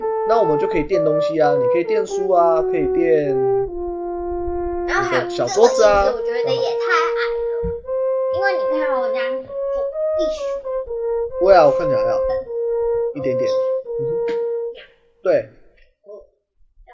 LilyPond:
\new Staff \with { instrumentName = "horn" } { \time 4/4 \tempo 4 = 130 a'2 d''4 b'4 | a'8 g'8 fis'2 g'4 | f'1 | c''4 ais'2.~ |
ais'4 c''2.~ | c''8 cis''4 dis''4 cis''8 c''8 ais'8~ | ais'8 c''2~ c''8 ais'4~ | ais'8 c''4. ais'2 | }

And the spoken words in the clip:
那我们就可以垫东西啊，你可以垫书啊，可以垫。然后还有小桌子啊，我觉得也太矮了，因为你看我这样子坐一会啊，我看起来还好，一点点，嗯哼，对，